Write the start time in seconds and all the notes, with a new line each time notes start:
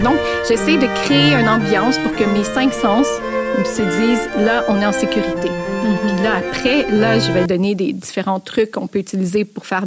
0.00 A#3 F4 A#4 D5
0.54 G3 G4 D#5
1.06 D3 F4 F5
1.58 D#3 D#4 G5
2.13 A3 F4 C5 F5
2.41 D#5
2.67 A#3 A#4 D5
3.20 A3 C5
3.49 B4
3.75 D4 A4 F5
4.27 A#3 D5 G5
4.81 C4 E4 C5
5.34 F3 F4 A5
5.63 G3
5.89 A3
6.16 A#3
6.41 C4 G5
6.71 G4
6.95 C3 E4 C5
7.24 A#4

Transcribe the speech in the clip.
Donc, j'essaie de créer une ambiance pour que mes cinq sens se disent, là, on est en sécurité. Puis là, après, là, je vais donner des différents trucs qu'on peut utiliser pour faire